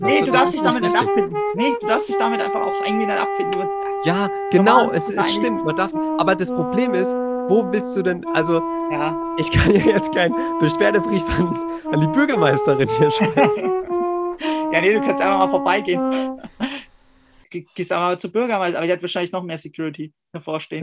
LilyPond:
\new Staff \with { instrumentName = "saxophone" } { \time 4/4 \tempo 4 = 117 g'8 f'8 dis'8 f'8 g'8 gis'8 ais'8 gis'8 | g'1~ | g'2 e'4. dis'8~ | dis'8 b2.~ b8 |
e'2. dis'4 | e'2. dis'4 | gis'4 a'4 gis'8 fis'8 f'4 | dis'4 cis'2 c'4 | }